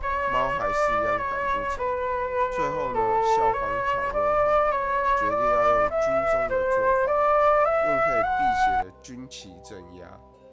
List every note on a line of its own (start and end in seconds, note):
0.02 0.59 C#5
0.59 1.18 D5
1.18 1.76 C#5
1.77 2.94 B4
2.94 3.53 A4
3.53 4.12 C#5
4.13 4.71 D5
4.71 5.29 C#5
5.29 5.88 D5
5.90 6.48 E5
6.49 7.07 C5
7.07 7.65 D5
7.65 8.23 E5
8.23 8.82 F#5